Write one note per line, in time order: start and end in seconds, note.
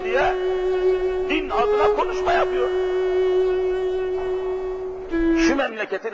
0.00 1.49 F#4
1.49 1.97 G#4
1.97 5.07 F#4
5.11 5.57 E4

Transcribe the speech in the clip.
diye din adına konuşma yapıyor. Şu memleketin